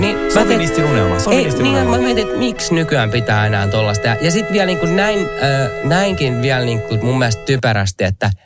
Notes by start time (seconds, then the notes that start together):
0.00 C#4 E4 G#4 E5
0.66 C4 A4
1.28 B3 F#4 B4 D#5
2.55 E3 G#4 E5